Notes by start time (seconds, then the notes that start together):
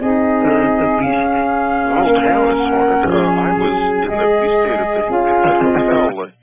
0.00 C4 D#4 G#4 D#5
1.01 C#4 F5
2.03 A#3 A#4
2.57 F#5
3.05 F3 G#4 G#5
3.57 F#3
4.08 G#3 G#4 D#5
5.09 C#4 F4 F5
5.59 C4 D#5